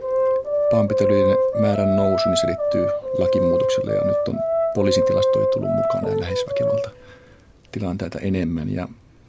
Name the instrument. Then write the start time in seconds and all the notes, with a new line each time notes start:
horn
0.00 C5
0.44 D5
0.88 C5
1.52 D5
1.73 E5
2.58 D5
3.02 C5
3.87 D5
4.32 E5
4.75 C5
5.61 E5
6.03 A4
6.27 B4
6.46 C#5